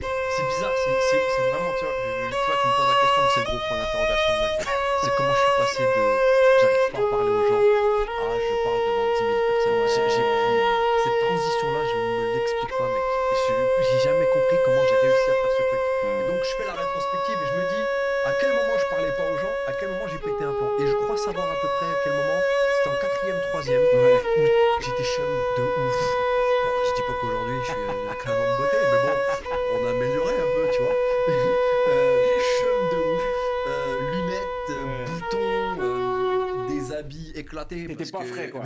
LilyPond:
\new Staff \with { instrumentName = "violin" } { \time 4/4 \tempo 4 = 52 c''2 cis''4 dis''4 | cis''4 c''4 gis'4 ais'4~ | ais'2. c''4~ | c''2~ c''8 cis''4.~ |
cis''4. gis'4 cis''4.~ | cis''8 b'8 ais'8 b'2~ b'8~ | b'8 cis''4 b'2~ b'8~ | b'2~ b'8 ais'8 fis'4 | }